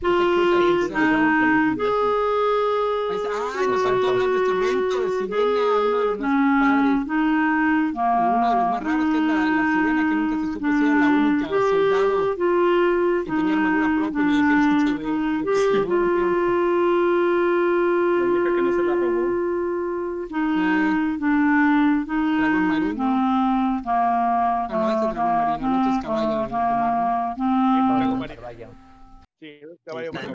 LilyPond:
\new Staff \with { instrumentName = "clarinet" } { \time 4/4 \tempo 4 = 68 f'4 dis'4 gis'2 | fis'2 gis'4 cis'4 | dis'4 ais4 dis'2 | d'4 g'4 f'4 dis'4 |
d'4 dis'8 g'8 f'2~ | f'2. dis'4 | d'4 dis'4 c'4 ais4 | a8 ais8 c'8 a8 ais4 c'4 | }